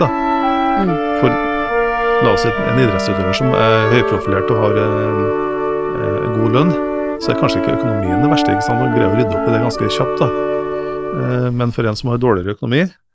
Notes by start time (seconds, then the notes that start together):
0.00 C#4 E4 E5 A5
0.42 G5
0.84 D4 A4 D5 F5
1.68 A#3 A#4
2.54 G3 E5
3.37 A3 A4 C#5
3.81 G4 D5
4.22 D3 F#4 A4
6.35 D4
7.17 C#4 E4 E5
8.02 D4 F#5
8.87 A3 E5
9.30 C#4
9.71 D3 F#4 D5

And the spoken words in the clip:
da. Mm. For la oss si en idrettsutøver som er høyprofilert og har uh, uh, god lønn, så er kanskje ikke økonomien det verste. ikke sant? Du greier å rydde opp i det ganske kjapt. da. Men for en som har dårligere økonomi,